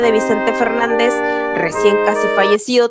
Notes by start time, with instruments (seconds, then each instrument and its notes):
0.00 tuba C4, trombone D#4, horn G4, trumpet C5
0.86 tuba A#3, trombone D4, trumpet D5
1.70 tuba G#3, trombone D#4, horn G#4, trumpet C5
2.10 horn A#4, trumpet D5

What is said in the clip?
de Vicente Fernández, recién casi fallecido